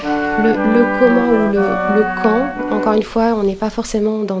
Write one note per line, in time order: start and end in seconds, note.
0.00 0.50 D3
0.00 1.02 D4
0.00 0.54 F#4
0.00 0.53 F#5
0.53 1.03 G3
0.53 1.54 G4
0.53 1.01 B4
1.01 1.26 F#3
1.01 1.55 E4
1.01 1.27 C#5
1.26 1.51 E3
1.26 1.38 D5
1.38 1.51 E5
1.53 2.53 F#3
1.53 1.80 A#3
1.53 3.06 F#4
1.53 2.03 D5
1.80 2.30 B3
2.05 2.55 C#5
2.30 2.53 A#3
2.53 3.03 B2
2.53 3.03 D4
2.53 3.06 B4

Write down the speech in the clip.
Le, le, comment ou le, le, quand, encore une fois, on n'est pas forcément dans